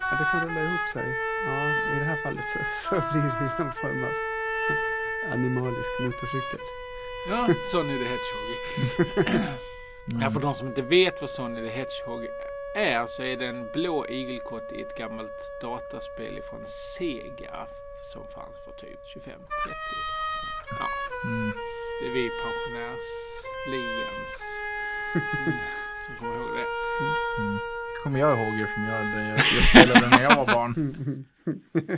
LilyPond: \new Staff \with { instrumentName = "oboe" } { \time 4/4 \tempo 4 = 64 fis'8 gis'8 a'4. gis'8 e'4 | a'2 b'8 cis''8 b'4~ | b'2. cis''4~ | cis''1~ |
cis''1~ | cis''8. d''16 dis''4 cis''8 b'8 ais'4~ | ais'4 c''4 gis'2 | ais'2 gis'2 | }